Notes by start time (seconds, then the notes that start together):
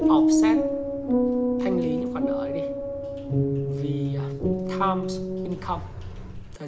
0.00 D#4
0.53 C#4
1.08 B3
2.19 C#4
3.30 C#3
4.42 F#3